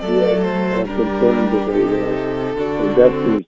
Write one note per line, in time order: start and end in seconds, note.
0.00 0.84 F#3
0.00 0.87 A3
0.00 0.85 A4
0.00 0.42 D5
0.42 0.84 C5
0.84 1.69 G3
0.84 1.71 D4
0.84 2.57 G4
0.84 1.69 A#4
1.70 2.54 C3
1.70 2.55 D#4
1.70 3.39 A4
2.54 3.39 D3
2.54 2.99 D4
2.54 3.39 F#4
2.99 3.39 C4